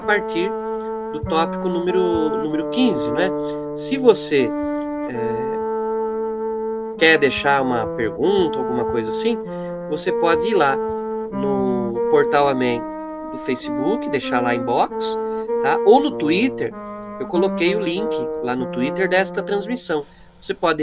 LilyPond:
\new Staff \with { instrumentName = "bassoon" } { \time 4/4 \tempo 4 = 97 a2 fis4 a4 | d2. d'4~ | d'16 a2. gis8.~ | gis16 e4 a2 f8.~ |
f16 ais4 a4 g4 ais8. | dis'2 d'4 c'4 | a4 ais4 ais,4 gis4 | g8 f8 dis4 f2 | }